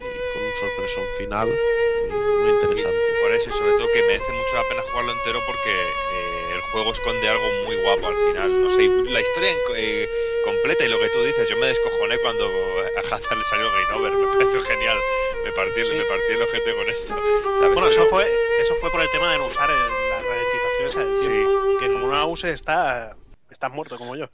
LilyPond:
\new Staff \with { instrumentName = "viola" } { \time 4/4 \tempo 4 = 86 b'2 ais'4 gis'4 | ais'4 gis'8 ais'8 c''4 cis''4~ | cis''2 b'4 ais'8 gis'8 | fis'4 b'4 ais'2~ |
ais'2. d''4 | g'4 c''4 ais'2~ | ais'8 gis'8 g'8 a'8 ais'4 c''4 | d''8 c''8 b'4 g'2 | }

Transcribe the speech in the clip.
y con un sorpresón final muy, muy interesante. Y por eso, y sobre todo que merece mucho la pena jugarlo entero porque eh, el juego esconde algo muy guapo al final. No sé, y la historia en- eh, completa y lo que tú dices, yo me descojoné cuando a Hazard le salió Game Over. Me pareció genial. Me partí, el- Sí. me partí el ojete con eso. ¿sabes? Bueno, Pero- eso fue eso fue por el tema de no usar el- la ralentización esa del tiempo, Sí. que como Mm. no la uses está estás muerto como yo.